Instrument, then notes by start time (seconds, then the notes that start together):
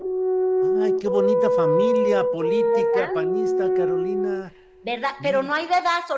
horn
0.00 F#4
1.04 B4
2.39 A#4
3.07 F#4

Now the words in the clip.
Ay, qué bonita familia política, panista, Carolina. ¿Verdad? Pero no hay dedazo.